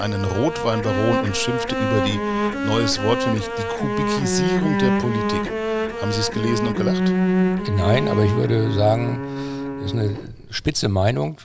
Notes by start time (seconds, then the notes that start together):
0.00 A#3
0.83 C4
1.27 A#3
1.68 C4
2.10 G#3
2.52 C#4
2.96 C4
3.37 A#3
3.79 G#3
4.21 F#3
4.62 G3
5.02 G#3
5.48 A3
5.90 A#3
6.33 G#3
6.76 F#3
7.58 G#3
8.44 C#3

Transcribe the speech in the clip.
einen Rotweinbaron und schimpfte über die, neues Wort für mich, die Kubikisierung der Politik. Haben Sie es gelesen und gelacht? Nein, aber ich würde sagen, ist eine spitze Meinung